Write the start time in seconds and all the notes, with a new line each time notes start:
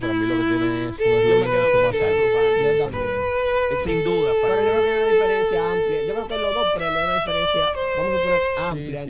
0.01 E4
0.98 A4
1.45 B4
1.92 A4
2.92 B4
3.86 A4
6.30 D5
6.79 E5
7.26 D5
7.74 C5